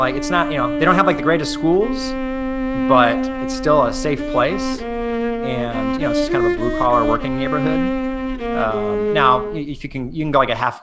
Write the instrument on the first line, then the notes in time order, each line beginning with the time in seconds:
viola
0.00 D4
1.79 C4
4.17 D4
4.48 C4
4.79 A#3
5.71 C4
5.99 D4
6.29 F4
6.58 D#4
6.91 D4
7.19 C4
8.39 A#3
8.69 G#3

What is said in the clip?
like, it's not, you know, they don't have like the greatest schools, but it's still a safe place. And, you know, it's just kind of a blue collar working neighborhood. Um, now, if you can, you can go like a half